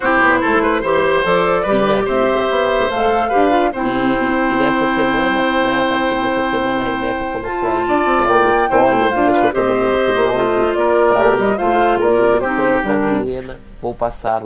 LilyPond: <<
  \new Staff \with { instrumentName = "flute" } { \time 4/4 \tempo 4 = 145 c''2. d''4~ | d''4 e''2 f''4~ | f''4 g''2.~ | g''1~ |
g''2 a''2 | g''2 f''4 dis''4~ | dis''2 d''4. dis''8 | f''4 d''4 c''4 ais'4 | }
  \new Staff \with { instrumentName = "oboe" } { \time 4/4 g'4 a'8 b'8 c''2 | b'4 c''2. | b'4 c''2.~ | c''1~ |
c''2. d''4~ | d''4 c''4. b'8 c''4~ | c''2 ais'2 | c''4 ais'4 g'2 | }
  \new Staff \with { instrumentName = "clarinet" } { \time 4/4 e'2 g'4 a'4 | g'2. a'4 | g'8 f'8 e'2.~ | e'1~ |
e'2 f'2~ | f'4 e'4 f'4 g'4~ | g'4 f'2 g'4 | f'2 dis'4 d'4 | }
  \new Staff \with { instrumentName = "bassoon" } { \time 4/4 c'8 b8 a4 e4 f4 | g4 c'4 b4 a4 | d'4 c'2.~ | c'1~ |
c'2 f'8 e'8 d'8 c'8 | ais4 c'8 a8 d'4 c'4~ | c'8 ais8 a4 ais4 a8 g8 | a4 ais4 c'4 g4 | }
>>